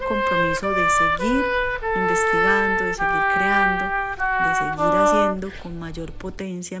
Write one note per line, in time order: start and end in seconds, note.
0.00 0.59 C5
0.62 1.19 D5
1.19 1.78 B4
1.81 2.97 A4
2.97 4.16 G4
4.17 4.76 F#4
4.76 5.36 D4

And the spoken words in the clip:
compromiso de seguir investigando, de seguir creando, de seguir haciendo con mayor potencia